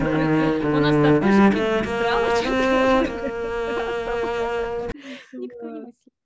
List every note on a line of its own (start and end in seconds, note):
0.00 0.61 D#3
0.62 1.22 D3
1.22 1.52 G3
1.53 1.84 A3
1.84 2.44 A#3
2.44 3.05 C4
3.05 4.89 A#3